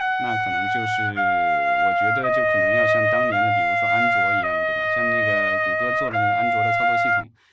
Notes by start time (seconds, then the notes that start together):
0.00 F#5
1.16 F5
2.23 D#5
3.32 F5
4.42 D#5
6.12 F5